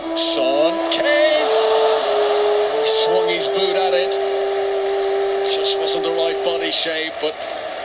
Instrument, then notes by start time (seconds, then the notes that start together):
horn
0.00 E4
1.36 A4
2.03 G#4
2.70 A4
3.35 G4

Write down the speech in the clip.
Son, Kane. He swung his boot at it. Just wasn't the right body shape, but